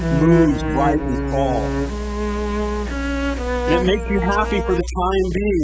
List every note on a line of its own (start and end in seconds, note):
0.00 0.48 E3
0.48 0.97 D#3
0.97 1.89 C#3
1.89 2.85 G#3
2.89 3.37 C#4
3.37 3.85 B3
3.85 4.81 A#3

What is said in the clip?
moods rise and fall. And it makes you happy for the time being.